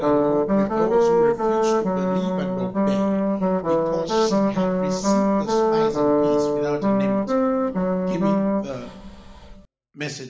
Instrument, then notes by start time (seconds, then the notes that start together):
bassoon
0.00 D3
0.47 G3
0.68 A3
0.89 A#3
1.38 A3
1.83 F#3
2.73 G3
3.40 F#3
3.62 E3
4.07 A3
4.29 G3
4.55 F#3
5.02 G3
5.45 A3
5.93 D3
6.80 G3
7.26 C4
7.74 F#3
8.19 G3